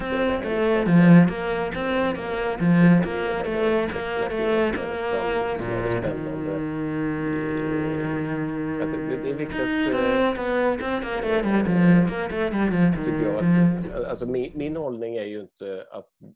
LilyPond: \new Staff \with { instrumentName = "cello" } { \time 4/4 \tempo 4 = 139 c'4 a4 f4 ais4 | c'4 ais4 f4 ais4 | a4 ais4 a4 ais4~ | ais4 ais,4 dis2~ |
dis1~ | dis2 dis'4 c'4 | b4 c'8 ais8 a8 g8 f4 | ais8 a8 g8 f8 dis4 f4 | }